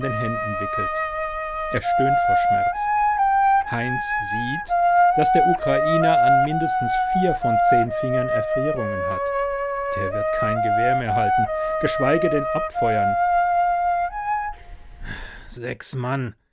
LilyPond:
\new Staff \with { instrumentName = "flute" } { \time 4/4 \tempo 4 = 132 dis''1 | f''2 gis''4 g''4 | gis''2~ gis''16 f''4 fis''8.~ | fis''16 dis''4 f''4 fis''4.~ fis''16~ |
fis''16 f''4 dis''2 cis''8.~ | cis''2~ cis''16 dis''4 f''8.~ | f''16 fis''4 dis''2~ dis''8. | f''2. gis''4 | }